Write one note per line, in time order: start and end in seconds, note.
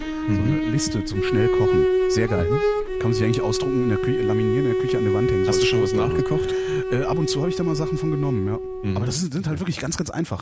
0.00 1.13 D#4
1.13 2.28 F#4
2.28 2.85 G#4
2.87 9.15 F#4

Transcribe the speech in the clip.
Mhm. So eine Liste zum Schnellkochen. Sehr geil. Mhm. Kann man sich eigentlich ausdrucken, in der Küche, laminieren, in der Küche an der Wand hängen. Hast du schon was nachgekocht? Äh, ab und zu habe ich da mal Sachen von genommen, ja. Mhm. Aber das sind, sind, halt wirklich ganz, ganz einfach.